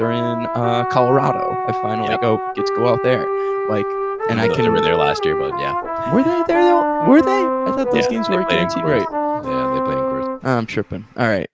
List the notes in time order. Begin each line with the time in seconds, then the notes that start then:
0.00 E4
0.63 F#4
2.56 G4
4.19 A4
4.40 A#4
4.56 A4
5.18 G4
5.51 F4
5.85 E4
6.52 D4
7.15 C4
7.81 B3
8.14 E4
9.10 D4
9.42 C4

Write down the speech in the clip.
are in uh, Colorado. I finally Yep. go get to go out there. Like, and Even I can, they were there last year, but yeah, were they there though? Were they? I thought those Yeah, games were guaranteed right. Yeah, they played in Coors. I'm tripping. All right.